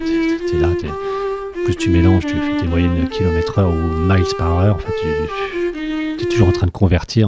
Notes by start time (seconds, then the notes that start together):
0.00 E4
0.39 F4
0.87 G4
1.54 F4
1.77 E4
2.21 D4
2.65 C4
3.10 A4
3.53 G4
4.85 A4
5.28 G4
5.52 F4
5.73 D#4
6.18 F4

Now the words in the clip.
Tu es, là. En plus, tu mélanges, tu fais tes moyennes kilomètres-heure ou miles par heure. En fait, tu es toujours en train de convertir.